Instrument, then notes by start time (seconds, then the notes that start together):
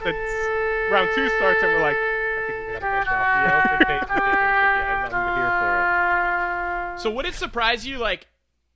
oboe
0.00 A4
2.80 G4
3.05 F#4
4.08 G4
5.10 F4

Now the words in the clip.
Then round two starts, and we're like, I think we got a bench Elf. The Elfrid Payton game, but yeah, I'm here for it. So would it surprise you like